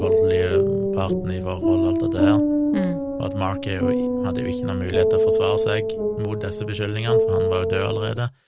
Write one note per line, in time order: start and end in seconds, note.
0.00 0.50 A3
0.50 1.04 G3
1.08 1.61 F#3
1.61 2.15 E4
2.17 2.71 D4
2.71 3.79 C#4
3.79 4.88 B3
4.91 5.97 A3
5.97 7.06 G#3
7.06 8.15 A3